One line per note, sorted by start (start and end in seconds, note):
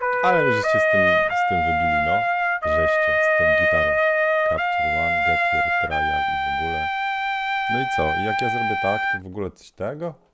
0.00 0.63 B4
0.63 1.29 D#5
1.29 2.61 F5
2.61 4.57 D#5
4.57 5.89 F5
5.90 9.20 G5